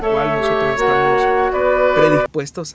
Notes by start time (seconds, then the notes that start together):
0.00 A3 A4 C#5 E5
0.39 G4
0.76 A#3 F#4 F#5
1.52 B3 B4 D5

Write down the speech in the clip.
cual nosotros estamos predispuestos